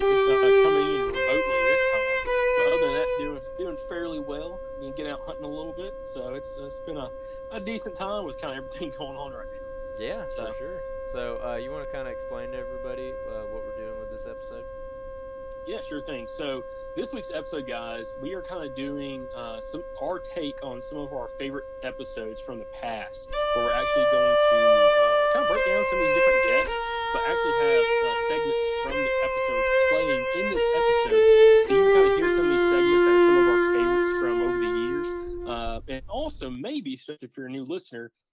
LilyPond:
\new Staff \with { instrumentName = "violin" } { \time 4/4 \tempo 4 = 54 g'4 c''4 b'4 c''4~ | c''1~ | c''1~ | c''1~ |
c''1~ | c''4 d''2 c''4 | ais'2 c''4. ais'8 | a'8 g'8 f'2. | }